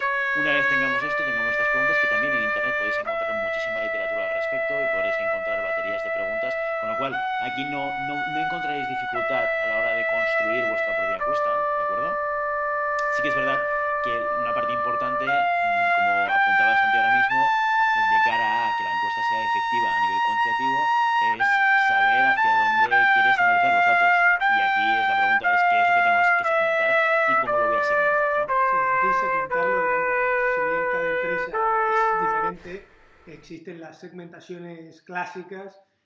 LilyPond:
\new Staff \with { instrumentName = "trumpet" } { \time 4/4 \tempo 4 = 59 cis''4 d''2 e''4~ | e''2. fis''4~ | fis''4 e''2 d''4~ | d''2. f''4 |
g''4 a''4 ais''2~ | ais''4 g''4 a''8 g''8 f''4 | g''4 f''4 e''4 d''4 | c''4 b'2 a'4 | }